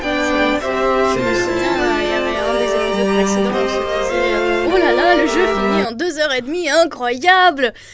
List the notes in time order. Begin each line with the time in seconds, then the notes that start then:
0.00 B3 D4 D5 G5
0.60 C4 G4 C5 E5
1.17 F4 A5
1.48 E4
1.76 D4 D5
2.08 C4
2.35 A#3 G4 A#5
2.64 A3
2.91 G3
3.51 C4 C5 D#5
3.82 A#3
4.09 A3 F4 F5
4.69 A#3 A#4 D5
5.25 A3 G4 E5
5.54 G3